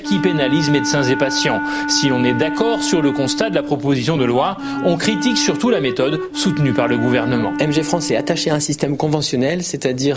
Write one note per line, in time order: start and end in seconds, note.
0.00 4.10 D4
4.11 4.31 C#4
4.31 4.52 B3
4.56 4.99 C#4
4.99 5.63 D4
5.63 5.84 G4
5.84 5.95 F#4
5.96 6.05 E4
6.05 6.27 F#4
6.30 8.67 D4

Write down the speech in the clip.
qui pénalise médecins et patients. Si l'on est d'accord sur le constat de la proposition de loi, on critique surtout la méthode soutenue par le gouvernement. MG France est attaché à un système conventionnel, c'est-à-dire